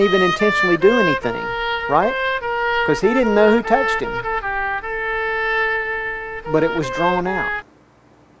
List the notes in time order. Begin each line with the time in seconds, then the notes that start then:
0.00 D#5
0.38 D5
0.80 C5
1.22 A#4
2.01 C5
2.41 A#4
3.02 A4
3.21 A#4
3.63 A4
4.02 A#4
4.23 A4
4.41 G4
4.81 A4
6.44 A#4
6.81 C5
7.24 G#4